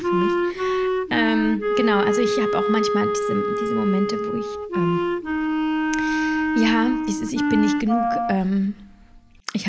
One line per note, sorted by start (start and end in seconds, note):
0.00 0.52 F4
0.54 1.06 F#4
1.07 1.58 D#4
1.58 4.69 G#4
4.69 5.21 F4
5.22 7.31 D#4
7.32 7.84 D4
7.85 8.37 A#3